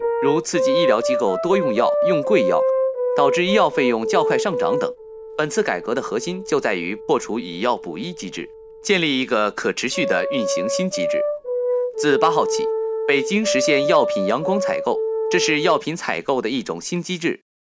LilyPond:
\new Staff \with { instrumentName = "horn" } { \time 4/4 \tempo 4 = 121 ais'4 c''4 d''8 e''8 c''8 d''8~ | d''8 c''4. b'4 c''8 b'8 | a'4 b'4 a'2~ | a'1~ |
a'1 | cis''2 d''4 b'4 | a'2. d''4~ | d''4 cis''4 a'2 | }